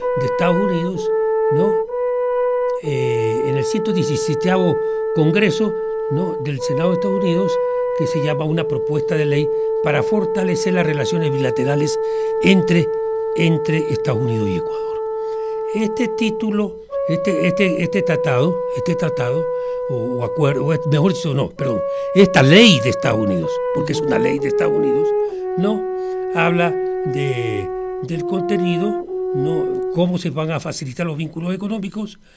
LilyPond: \new Staff \with { instrumentName = "horn" } { \time 4/4 \tempo 4 = 64 b'4 a'4 b'4 a'4~ | a'2. b'4~ | b'4 a'2.~ | a'1~ |
a'2 cis''4 b'4~ | b'2. cis''4~ | cis''4 b'8 a'8 gis'4 fis'4~ | fis'2 f'4 fis'4 | }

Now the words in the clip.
de Estados Unidos no eh, en el 117 Congreso no del Senado de Estados Unidos que se llama una propuesta de ley para fortalecer las relaciones bilaterales entre, entre Estados Unidos y Ecuador. Este título, este, este, este tratado, este tratado, o, acuerdo, mejor dicho, no, perdón, esta ley de Estados Unidos, porque es una ley de Estados Unidos, no habla de, del contenido, no, cómo se van a facilitar los vínculos económicos,